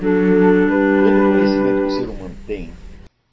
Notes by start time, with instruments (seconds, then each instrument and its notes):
0.00 cello F#3, clarinet D4, horn A4, flute A4
0.66 cello G3, horn G4, flute B4